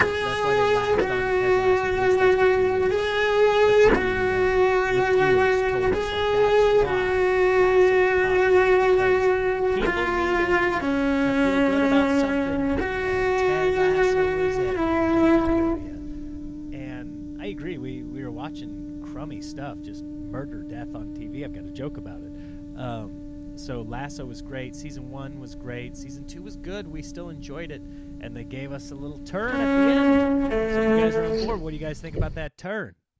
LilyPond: \new Staff \with { instrumentName = "cello" } { \time 4/4 \tempo 4 = 61 gis'4 fis'2 gis'4 | fis'2 gis'4 fis'4~ | fis'2 f'4 cis'4~ | cis'4 fis'2 e'4 |
d'1~ | d'1~ | d'1~ | d'2 cis'4 a4 | }